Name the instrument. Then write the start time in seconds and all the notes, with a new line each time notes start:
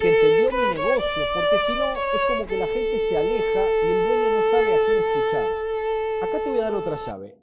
violin
0.00 A4
0.51 B4
0.75 C#5
0.99 D5
1.94 C#5
2.48 A4